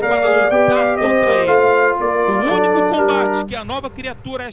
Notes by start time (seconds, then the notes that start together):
0.00 A#3 A#4 D5 F5
0.24 G#4
0.50 B3 G4 G5
0.76 F5
0.96 C4 C5 D#5
1.25 A#3
1.46 A3 F4 F5
1.99 A#3 A#4 D5
2.47 F#3 D4 A4
2.96 G3 G4 A#4